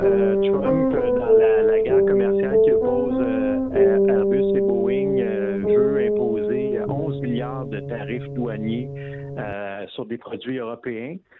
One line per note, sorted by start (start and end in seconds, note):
0.00 0.61 G3
0.63 0.95 C4
0.95 1.25 B3
1.25 1.88 A3
1.88 2.50 G3
2.50 2.81 A3
2.81 3.09 B3
3.09 3.71 C4
3.74 5.62 G3
5.62 6.87 G#3
6.87 9.52 C#3